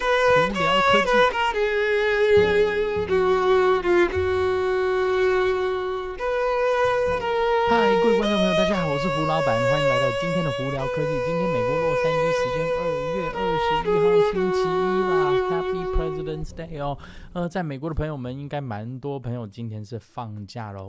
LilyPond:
\new Staff \with { instrumentName = "violin" } { \time 4/4 \tempo 4 = 117 b'4 cis''4 b'8 ais'8 gis'4~ | gis'2 fis'4. f'8 | fis'1 | b'2 ais'2 |
dis''4 cis''2.~ | cis''4 b'2.~ | b'2 ais'4 gis'4 | fis'1 | }